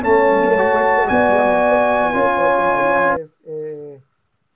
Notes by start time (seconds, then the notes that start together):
0.00 A3 C#4 C#5 A5
0.58 F#4
1.07 B3 D5 G#5
2.13 C#4 F4 C#5